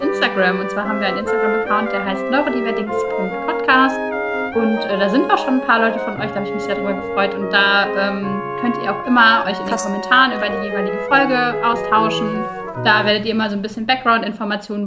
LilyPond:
<<
  \new Staff \with { instrumentName = "trumpet" } { \time 4/4 \tempo 4 = 146 d''2 e''4 f''4 | g''8 f''8 e''2 f''4~ | f''4 gis''4 f''4 g''4 | gis''2~ gis''8 fis''8 f''4~ |
f''2 dis''2 | cis''2 gis''4 ais''4~ | ais''4 dis''4. e''8 fis''4 | e''8 dis''8 cis''2 b'4 | }
  \new Staff \with { instrumentName = "horn" } { \time 4/4 b'2 c''2 | d''4 c''4 ais'4 c''4 | ais'4. gis'4. cis''4~ | cis''2 c''4 gis'4~ |
gis'4 ais'2 gis'4~ | gis'2 cis''2~ | cis''4 dis''8 cis''8 b'4. ais'8 | b'2~ b'8 ais'8 fis'4 | }
  \new Staff \with { instrumentName = "trombone" } { \time 4/4 g'2. a'4 | g'2. f'8 dis'8 | cis'4 dis'2 cis'8 dis'8 | f'4 dis'8 cis'8 dis'4 cis'4~ |
cis'2. c'4 | f'2. fis'4~ | fis'2 gis'4 fis'4 | gis'2 fis'8. e'16 dis'4 | }
  \new Staff \with { instrumentName = "tuba" } { \time 4/4 g2 c'8 b8 a4 | b4 c'4 g4 a4 | ais4 c'4 cis'8 c'8 ais4 | gis2. cis4 |
cis'8 c'8 ais8 gis8 fis4 gis4 | cis2 cis'4 fis4~ | fis4 b8 ais8 gis4 dis4 | gis8 fis8 e4 fis4 b,4 | }
>>